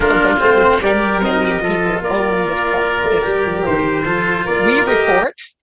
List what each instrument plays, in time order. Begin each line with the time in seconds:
0.00 tuba A#3, cello D4, oboe F4, trumpet A#4
0.38 tuba A3, cello C4, trumpet C5
0.80 tuba G3, cello G4, oboe A#4, trumpet D5
1.20 tuba C4, cello D#4, trumpet D#5
1.43 cello G4
1.59 tuba F3, cello F4, oboe A4
2.01 tuba A#3, oboe A#4, trumpet D5
3.03 tuba A3
3.22 tuba G3, cello G4
3.45 tuba F3
3.65 tuba D#3, trumpet C5
4.05 tuba F3, cello F4, oboe A4
4.45 tuba A#3, oboe A#4, trumpet D5
4.85 tuba A3, cello G4, trumpet D#5
5.08 tuba G3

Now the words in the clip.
So basically, 10 million people own this this brewery. We report